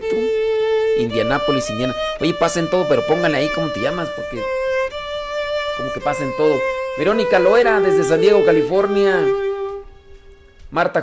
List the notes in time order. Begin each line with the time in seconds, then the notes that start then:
0.00 A4
1.09 D5
1.64 D#5
2.18 D5
4.35 C5
4.90 D5
6.00 C5
7.12 B4
7.62 G4
8.16 A4
8.74 G4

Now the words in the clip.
tú? Indianápolis, Indiana. Oye, pasen todo, pero póngale ahí cómo te llamas, porque como que pasen todo. Verónica Loera desde San Diego, California. Marta